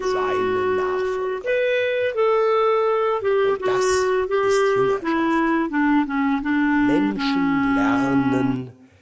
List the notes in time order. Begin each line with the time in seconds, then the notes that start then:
0.00 F#4
1.44 B4
2.15 A4
3.21 G4
3.59 F#4
4.28 G4
5.02 E4
5.69 D4
6.06 C#4
6.42 D4
7.15 C#4